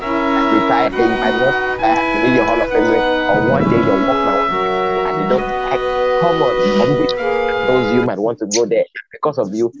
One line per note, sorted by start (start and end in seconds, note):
0.00 0.90 C#4
0.00 0.89 E4
0.00 0.90 A#4
0.00 0.90 E5
0.89 1.81 D#4
0.89 1.78 F#4
0.89 4.49 B4
0.89 1.78 F#5
1.78 2.67 E4
1.78 2.68 E4
1.78 2.67 G#5
2.68 3.57 B3
2.68 3.58 D#4
2.68 3.59 F#5
3.59 4.49 C#4
3.59 4.05 E4
3.59 5.37 E5
4.07 4.47 G#4
4.47 5.38 F#3
4.47 7.16 F#4
4.47 5.39 A#4
5.37 7.17 B3
5.37 8.06 B4
5.37 7.16 D#5
7.16 7.62 A#3
7.16 8.06 G#4
7.16 8.06 F5
7.63 8.06 G#3